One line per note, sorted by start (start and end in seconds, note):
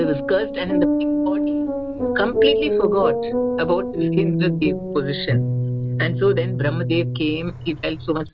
0.00 0.66 C#4
0.69 1.65 D4
1.65 1.98 C#4
1.99 2.32 B3
2.34 2.64 A3
2.64 2.97 G#3
3.00 3.31 A#3
3.31 3.94 B3
3.94 4.60 E3
4.63 5.28 F#3
5.28 7.26 B2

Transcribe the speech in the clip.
he was cursed and in the big body completely forgot about his indradev position. And so then brahmadev came he felt so much